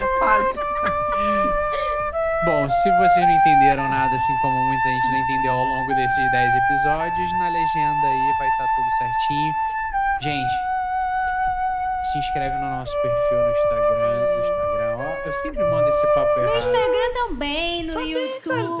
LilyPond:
\new Staff \with { instrumentName = "flute" } { \time 4/4 \tempo 4 = 112 c''4 d''2. | e''4 f''4 g''4 a''4~ | a''2. g''4~ | g''4 a''2.~ |
a''2~ a''8 g''8 fis''4~ | fis''1 | d''1 | cis''4 d''2 b'4 | }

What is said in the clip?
É fácil. Bom, se vocês não entenderam nada, assim como muita gente não entendeu ao longo desses 10 episódios, na legenda aí vai estar tudo certinho. Gente, se inscreve no nosso perfil no Instagram. Aí. No Instagram, ó. Eu sempre mando esse papo No errado. Instagram também, no YouTube.